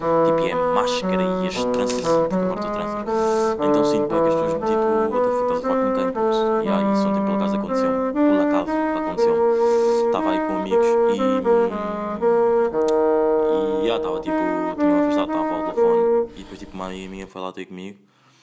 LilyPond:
\new Staff \with { instrumentName = "bassoon" } { \time 4/4 \tempo 4 = 118 e4 b4 fis4 b,4 | e8 fis8 gis4 a4 d4 | e4 a4 b4 c'4 | a4 g2 c'4 |
d'4 dis'4 ais2 | dis'4 ais4 c'8 ais8 gis4 | ais4 dis2. | dis'4 d'4 dis'4 ais4 | }